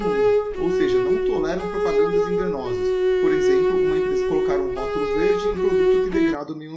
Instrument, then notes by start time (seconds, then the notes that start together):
viola
0.00 G#4
0.54 F#4
1.58 G#4
2.64 F#4
4.76 G#4
5.56 F#4
6.12 E4